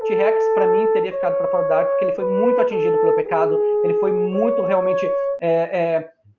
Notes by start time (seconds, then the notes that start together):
0.00 A4
1.10 C#5
2.18 B4
2.70 A4
3.24 G#4
4.31 C#5